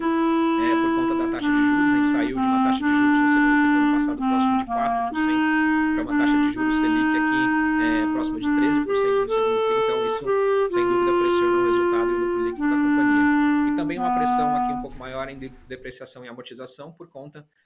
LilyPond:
\new Staff \with { instrumentName = "clarinet" } { \time 4/4 \tempo 4 = 129 e'2. d'4~ | d'4 c'4 d'2~ | d'4 c'4 ais4 dis'4~ | dis'4 d'4 dis'2~ |
dis'2 d'4 g'4 | a'2 g'4 f'4~ | f'2. d'4~ | d'2 b2 | }